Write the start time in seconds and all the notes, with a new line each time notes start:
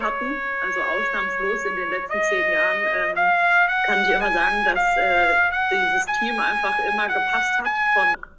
0.00 C#5
2.09 D#5
3.15 F5
3.68 F#5
4.20 G#5
4.75 F5
5.51 F#5
6.06 G#5
7.09 F#5
7.64 G#5